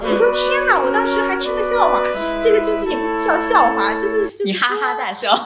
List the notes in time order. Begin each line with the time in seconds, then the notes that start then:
0.00 B3 F#4 B4 D5
0.73 C#4 A#4 C#5
1.42 B3 B4 D5
2.13 G#3 E4 E5
2.85 A3 A4 C#5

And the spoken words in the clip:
嗯我说天哪！我当时还听个笑话，这个就是也不叫笑话，就是就是哈哈大笑。